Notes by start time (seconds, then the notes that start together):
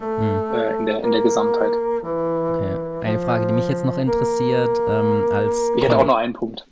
0.00 A3
1.02 A#3
2.02 E3
3.04 F3
4.05 A#3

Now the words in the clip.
hm. äh, in, der, in der Gesamtheit. Okay, eine Frage, die mich jetzt noch interessiert, ähm, als. Ich hätte auch noch einen Punkt.